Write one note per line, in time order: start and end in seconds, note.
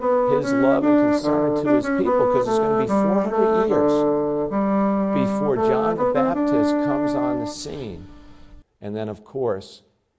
0.00 0.41 B3
0.41 0.80 C#4
0.80 1.21 D4
1.21 1.63 D3
1.64 1.82 D4
1.82 2.02 C#4
2.05 2.45 B3
2.45 2.86 A3
2.87 3.28 G3
3.30 3.67 A3
3.67 4.49 D3
4.50 5.52 G3
5.54 5.96 A3
5.97 6.13 B3
6.13 6.33 C4
6.33 7.56 D4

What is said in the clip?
his love and concern to his people because it's going to be 400 years before John the Baptist comes on the scene. And then, of course,